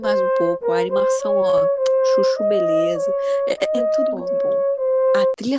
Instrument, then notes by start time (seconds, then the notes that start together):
horn
0.01 C5
0.61 A#4
0.89 C5
1.19 C#5
1.77 C5
2.36 D#5
2.95 C#5
3.57 D#5
4.17 C#5
4.77 C5